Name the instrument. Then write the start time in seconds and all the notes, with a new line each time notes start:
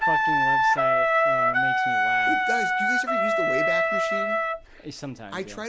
trumpet
0.00 A5
0.77 E5
1.53 F#5
3.06 E5